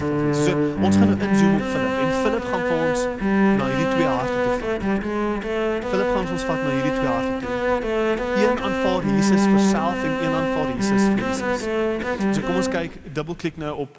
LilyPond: \new Staff \with { instrumentName = "cello" } { \time 4/4 \tempo 4 = 150 d2 g,4 g4 | c'2 b2 | g4 c'4. b4 a8 | g8 gis4 a4 b4 c'8~ |
c'2~ c'8 b4 a8~ | a8 b4 c'4 g4.~ | g8 c'2~ c'8 g4 | c'8 b8 a4 b8 g8 c'4 | }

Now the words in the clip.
vertel van Jesus. So ons gaan nou inzoom op Filip en Filip gaan vir ons na hierdie twee harte toe vat. Filip gaan ons vat na hierdie twee harte toe. Een aanvaar Jesus vir self en een aanvaar Jesus vir Jesus. So kom ons kyk, dubbelklik nou op